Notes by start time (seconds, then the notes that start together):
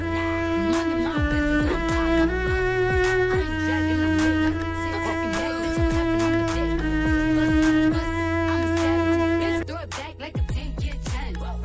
0.00 E4
1.11 D4
1.72 E4
2.27 F#4
3.39 D#4
4.52 E4
6.80 D#4
7.91 E4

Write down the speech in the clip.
Nah. Money, my business, I'm bob. I'm bob. I dragging, I'm lit like a tick. Clap your back, bitch, I'm clapping on the dick. Bust it, bust it, I'm a savage. bitch, throw it back like a 10 year challenge.